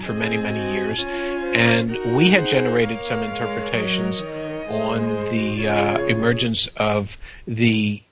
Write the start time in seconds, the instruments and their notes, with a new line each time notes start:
0.00 cello C4, viola G#4, violin D#5 G#5
0.48 viola F#4
0.95 cello C#4, viola F4, violin C#5
1.40 violin C5
1.87 cello D#4, viola F#4, violin A#4 F#5
2.33 viola G#4, violin C5
2.80 cello A#3, viola A#4, violin C#5 F5
3.28 cello G#3
3.72 cello F#3, violin D#5
4.19 cello D#3
4.64 cello G#3, viola G#4, violin C5
5.34 viola F#4
5.55 cello C#3, viola F4, violin G#4 C#5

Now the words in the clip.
for many many years, and we had generated some interpretations on the uh, emergence of the